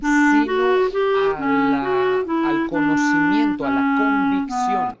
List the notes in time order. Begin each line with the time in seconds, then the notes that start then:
0.02 D4
0.45 F#4
0.91 G4
1.36 C#4
1.81 F#4
2.24 E4
2.70 D4
3.58 C#4
4.47 B3